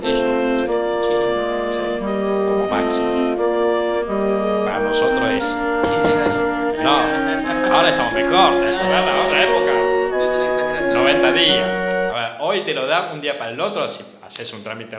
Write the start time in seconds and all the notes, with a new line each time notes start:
0.00 A3 C4 F4 C5
0.66 A#3 D5
1.34 G#3
1.99 G3 G4 D#5
2.68 A3 C4 F4
3.36 A#3 D5
4.06 G3 G4 D#5
4.40 G#4
4.71 D#3 A#4 G5
5.09 C4
5.38 A#3 D4 F5
6.73 D#4 G5
7.09 C#4
7.42 C4 C5 G#5
8.09 C#4 F4 C#5
8.76 F#3 F#4 A#5
9.09 G#3
9.45 A#3
10.10 B3 D#5 G#5
10.77 C#4 F4 C#5
11.46 F#3 A#4 F#5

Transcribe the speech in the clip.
Ellos, Sí, los chinos. sí, como máximo. Para nosotros es... 15 años. No, ahora estamos mejor, ¿te acordás? La otra época, Es una exageración. 90 días. A ver, hoy te lo dan un día para el otro si haces un trámite